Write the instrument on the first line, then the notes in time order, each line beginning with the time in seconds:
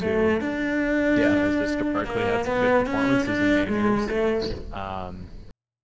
cello
0.00 A3
0.41 D4
2.04 A#3
2.45 B3
2.86 C#4
3.25 D4
3.67 G#3
4.09 A3